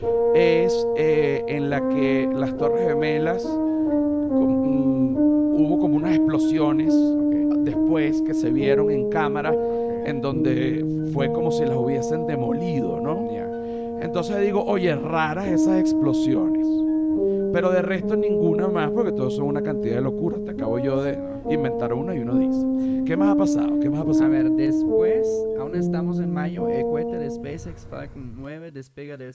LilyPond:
\new Staff \with { instrumentName = "tuba" } { \time 4/4 \tempo 4 = 70 ais2 c'4 ais4 | dis'8 d'8 c'4 d'4 dis'4 | d'4 dis'4 gis4 ais4 | dis4 ais2.~ |
ais2 dis'2 | g4 gis2. | cis'4 ais4 c'4 d'4 | dis'4 a4 f4 ais4 | }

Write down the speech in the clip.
es eh, en la que las Torres Gemelas mm, hubo como unas explosiones Ok, después que se vieron en cámara ok. en donde fue como si las hubiesen demolido, ¿no? Ya. Entonces digo, oye, raras esas explosiones. Pero de resto ninguna más, porque todo son una cantidad de locuras. Te acabo yo de Sí, ¿no? inventar una y uno dice. Sí. ¿Qué más ha pasado? ¿Qué más ha pasado? A ver, después, aún estamos en mayo, el cohete de SpaceX Falcon 9 despega del